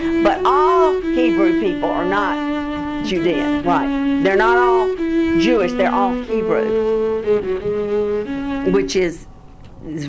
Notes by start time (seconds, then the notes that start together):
0.00 E4
0.36 F#4
1.02 E4
1.65 D4
3.15 E4
3.30 D4
3.64 C#4
4.29 F#4
4.98 E4
5.59 B3
6.28 A3
7.23 G#3
7.43 F#3
7.60 G#3
8.25 C#4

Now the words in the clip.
but all Hebrew people are not Judean. Right. They're not all Jewish. They're all Hebrew, which is is